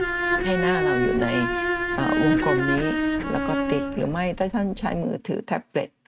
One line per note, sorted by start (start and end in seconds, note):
0.00 0.40 F4
0.41 1.20 F#4
1.20 1.99 F4
1.99 2.39 D#4
2.40 2.59 F#4
2.59 2.79 F4
2.80 3.20 D#4
3.23 4.03 C#4